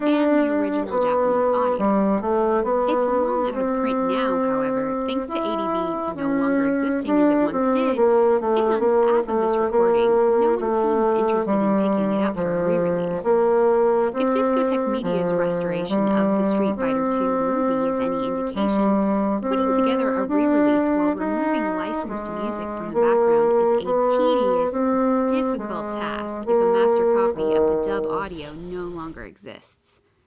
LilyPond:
\new Staff \with { instrumentName = "bassoon" } { \time 4/4 \tempo 4 = 68 d'4 b4 g8 a8 b4 | c'2 e'4 cis'4 | d'8 c'8 ais8 a8 ais8 a8 ais4 | a4 g4 f4 ais4 |
c'4 f4 g4 c'4~ | c'4 g4 c'4 d'4 | dis'4 gis4 ais4 b4 | c'4 gis4 ais4 dis4 | }